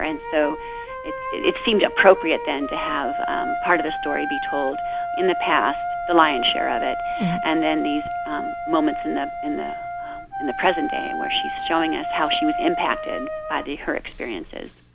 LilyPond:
\new Staff \with { instrumentName = "flute" } { \time 4/4 \tempo 4 = 140 ais'2 c''2 | ais'2 dis''4 f''4~ | f''4 g''2 f''4~ | f''1~ |
f''1~ | f''1 | g''1 | f''2 dis''2 | }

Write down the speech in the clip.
and so it, it seemed appropriate then to have um, part of the story be told in the past, the lion's share of it, mm-hmm. and then these um, moments in the in the um, in the present day where she's showing us how she was impacted by the, her experiences.